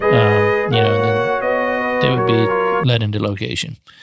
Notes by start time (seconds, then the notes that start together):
0.00 G#3 G#4 B4 D#5
0.70 A#3 F#4 C#5 F#5
1.41 B3 D#5
1.79 B4
2.14 F#3 A#4 C#5
2.48 F4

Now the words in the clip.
Um, you know, and then they would be led into location.